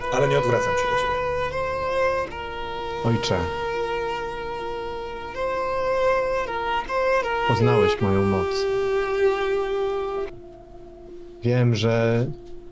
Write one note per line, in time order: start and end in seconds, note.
0.00 1.51 B4
1.51 2.27 C5
2.30 5.34 A#4
5.34 6.46 C5
6.46 6.84 A#4
6.88 7.23 C5
7.23 7.60 A#4
7.60 7.98 G#4
7.99 10.27 G4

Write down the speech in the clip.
Ale nie odwracam się do ciebie. Ojcze, poznałeś moją moc. Wiem, że